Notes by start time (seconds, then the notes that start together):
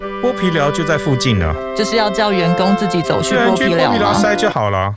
0.00 G3 G4 B4 D5
1.51 C4 C5 E5
2.27 F3 A4 F5
3.02 C4 G4 E5
3.79 D4 F4 F5
4.19 B4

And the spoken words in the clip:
剥皮寮就在附近呢，就是要叫员工自己走去剥皮寮筛就好了。